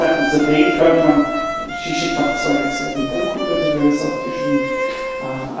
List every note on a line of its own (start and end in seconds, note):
0.00 0.39 G5
0.39 0.81 F5
0.83 1.67 E5
1.67 2.94 F5
2.94 3.36 D#5
3.37 3.78 D5
3.78 5.47 C5